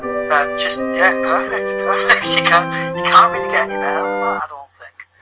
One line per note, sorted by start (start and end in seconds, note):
0.00 0.75 B3
0.00 2.20 G4
0.00 0.75 D5
0.00 0.76 D5
0.75 1.46 C4
0.75 1.47 C5
0.75 1.49 D#5
1.46 2.20 G3
1.46 2.20 B4
1.46 2.20 D5
2.20 2.94 E3
2.20 2.96 C4
2.20 3.66 C5
2.20 2.93 G5
2.94 3.30 F3
2.94 3.69 F4
2.94 3.67 A5
3.32 4.39 G3
3.66 4.39 D4
3.66 4.39 B4
3.66 4.03 G5
4.03 4.39 F5